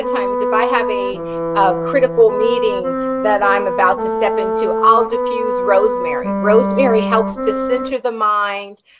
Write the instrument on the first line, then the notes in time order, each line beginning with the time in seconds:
bassoon
0.00 B3
1.12 E3
2.26 B3
2.82 C4
3.39 B3
3.95 A3
5.09 B3
6.23 G3
7.34 C4